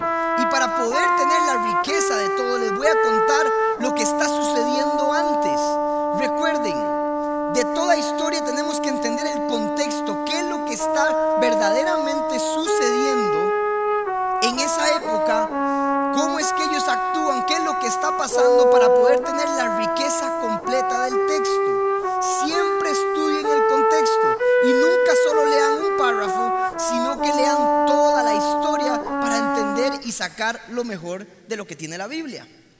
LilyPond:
\new Staff \with { instrumentName = "trombone" } { \time 4/4 \tempo 4 = 64 e'4 f'4 g'4 a'4 | d'1~ | d'2.~ d'8 dis'8~ | dis'4. gis'4. fis'8 e'8 |
dis'8 cis'4 fis'2 b8~ | b8 e'4. fis'8 g'4 fis'8 | g'4 a'4 b'4 a'8 g'8 | fis'8 e'8 d'2 cis'4 | }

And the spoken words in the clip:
Y para poder tener la riqueza de todo, les voy a contar lo que está sucediendo antes. Recuerden, de toda historia tenemos que entender el contexto, qué es lo que está verdaderamente sucediendo en esa época, cómo es que ellos actúan, qué es lo que está pasando para poder tener la riqueza completa del texto. Siempre estudien el contexto y nunca solo lean un párrafo, sino que lean toda la historia para entender y sacar lo mejor de lo que tiene la Biblia.